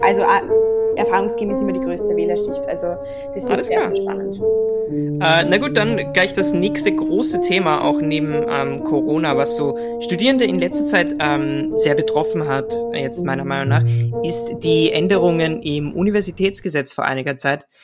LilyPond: \new Staff \with { instrumentName = "tuba" } { \time 4/4 \tempo 4 = 123 ais4 a4 ais4 c'4 | gis4 cis'2 b8 a8 | g4 a4 d4 d'8 d8 | cis'4 d'4 dis'4 f'4 |
d'4 ais4 dis'4 ais4~ | ais4 c'4 d'4 dis'4 | a2 ais4 f4 | ais,4 ais4 a4 ais4 | }